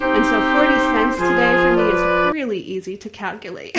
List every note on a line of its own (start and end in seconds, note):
0.00 1.17 C4
0.00 1.17 D#4
0.00 1.17 G4
0.00 1.73 C5
1.17 2.32 F3
1.17 2.32 F4
1.17 1.77 G#4
1.75 2.32 B4
1.75 2.32 D5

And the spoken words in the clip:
And so 40 cents today for me is really easy to calculate.